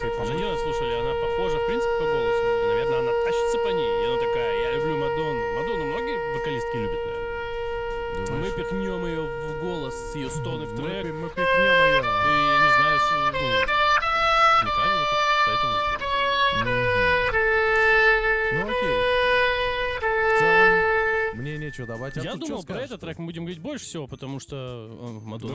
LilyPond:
\new Staff \with { instrumentName = "oboe" } { \time 4/4 \tempo 4 = 90 ais'1~ | ais'1~ | ais'1~ | ais'1~ |
ais'4 c''4 d''2 | c''8 d''8 e''4 d''2 | cis''4 b'4 a'2 | b'2 a'2 | }